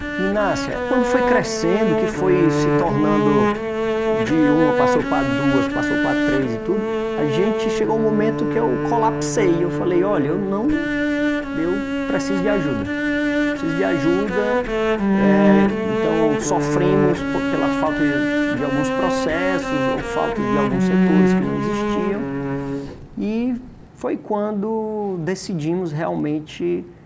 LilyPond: \new Staff \with { instrumentName = "cello" } { \time 4/4 \tempo 4 = 84 d'8 cis'8 b4 a4 d4 | gis4 a4 b4 cis'4 | d'4 a2 d4~ | d2. d'4 |
cis'2 d'4 cis'4 | b8 a8 g4 a4 d4 | cis'4 d'4 c'4 cis'8 c'8 | ais8 gis8 fis4 gis4 cis4 | }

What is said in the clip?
Inácia, quando foi crescendo, que foi se tornando de uma, passou para duas, passou para três e tudo, a gente chegou um momento que eu colapsei. Eu falei, olha, eu não, eu preciso de ajuda. Preciso de ajuda. É, então, sofremos pela falta de alguns processos ou falta de alguns setores que não existiam. E foi quando decidimos realmente